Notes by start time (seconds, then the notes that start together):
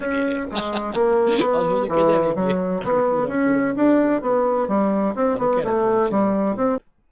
0.00 C#4
0.51 G#3
0.94 A#3
1.39 B3
1.88 E3
2.35 F#3
2.84 B3
3.27 C#4
3.76 D4
4.21 B3
4.67 G3
5.15 C4
5.38 B3
5.64 A3
6.10 G3
6.56 C4